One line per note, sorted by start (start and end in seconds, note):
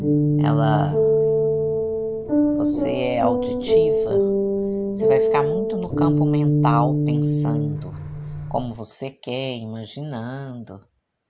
0.00 0.91 D3
0.91 2.27 A3
2.29 2.74 D4
2.77 3.21 C#4
3.21 3.66 B3
3.67 4.09 A3
4.09 4.99 G3
4.99 5.90 A3
5.92 7.74 D3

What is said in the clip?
ela você é auditiva, você vai ficar muito no campo mental pensando como você quer, imaginando.